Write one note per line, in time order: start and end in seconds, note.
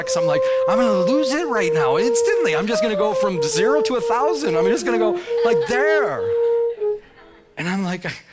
0.00 1.39 C5
1.40 2.69 A#4
2.69 2.90 D#5
2.91 3.11 D5
3.11 3.32 C5
3.34 3.51 A#4
3.51 3.94 A4
3.98 4.18 A#4
4.18 4.40 A4
4.42 4.80 A#4
4.80 5.23 F4
5.26 5.68 A#4
5.68 6.11 G#4
6.14 6.77 A#4
6.77 6.98 G#4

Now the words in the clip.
Because I'm like, I'm going to lose it right now instantly. I'm just going to go from zero to a thousand. I'm just going to go like there. And I'm like,